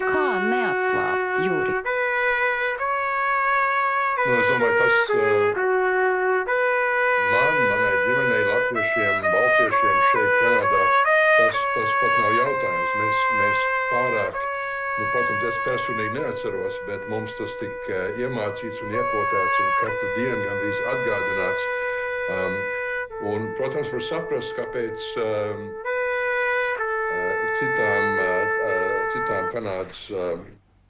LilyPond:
\new Staff \with { instrumentName = "trumpet" } { \time 4/4 \tempo 4 = 65 fis'2 b'4 cis''4~ | cis''8 b'8 ais'8 gis'8 fis'4 b'4~ | b'4. e''8 dis''8 cis''8 b'8 cis''8 | dis''8 cis''4 c''2 cis''8~ |
cis''4. b'2~ b'8~ | b'8 cis''4 b'2~ b'8~ | b'4 a'2. | b'4 a'2. | }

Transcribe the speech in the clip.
kā neatslābt, Juri? Nu, es domāju, tas. Uh man, manai ģimenei, latviešiem, baltiešiem šeit, Kanādā, tas, tas pat nav jautājums. Mēs, mēs pārāk, nu, protams, es personīgi neatceros, bet mums tas tika iemācīts un iepotēts un katru dienu gandrīz atgādināts. Um, un, protams, var saprast, kāpēc. Um, uh, Citām, uh, uh, citām Kanādas uh,